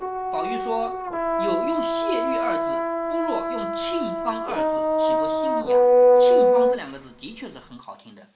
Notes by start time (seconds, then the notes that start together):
0.00 F#4
1.12 E4
4.54 D#4
5.64 B3